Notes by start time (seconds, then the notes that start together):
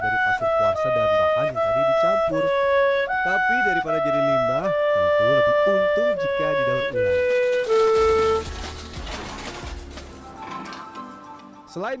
0.00 F#5
0.39 E5
0.74 D#5
1.54 E5
2.30 C#5
3.07 F#5
3.86 E5
4.62 D5
6.15 C#5
6.93 B4
7.66 A4